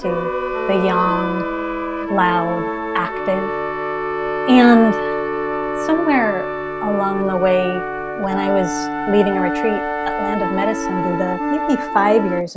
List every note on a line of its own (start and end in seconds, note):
0.00 0.52 B3
0.00 1.03 F#4
0.00 2.06 B4
0.00 2.07 D5
0.52 1.04 A3
1.03 2.07 G#3
1.03 3.07 E4
2.06 3.13 A3
2.06 7.24 A4
2.06 3.11 C#5
3.07 8.24 F#4
3.07 8.28 D5
3.14 9.33 D3
7.25 8.27 F#4
8.27 10.36 D4
8.27 12.41 A4
8.27 10.35 F#5
9.33 10.36 D4
10.36 11.38 C#4
10.36 11.38 E4
10.36 12.41 A5
11.38 11.89 D4
11.38 11.90 D4
11.90 12.41 C#4
11.90 12.41 E4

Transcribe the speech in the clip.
to the yang, loud, active. And somewhere along the way, when I was leading a retreat at Land of Medicine Buddha, maybe five years